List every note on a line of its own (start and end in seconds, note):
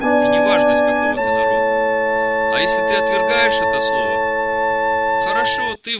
0.00 1.17 B3
0.00 1.16 D4
0.00 1.14 D5
0.00 1.15 G#5
1.14 5.75 A3
1.14 5.75 E4
1.14 5.75 C#5
1.14 5.75 A5